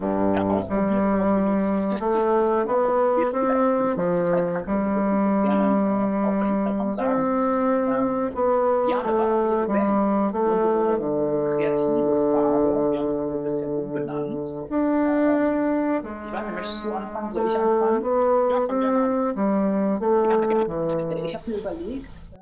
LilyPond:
\new Staff \with { instrumentName = "bassoon" } { \time 4/4 \tempo 4 = 90 g,4 g2 a4 | b4 c'4 f4 g4~ | g2~ g8 c'4.~ | c'8 b4 a4 g4 a8~ |
a8 d2.~ d8~ | d2 d'2 | gis2 a4 b4 | c'4 g4 a4 e4 | }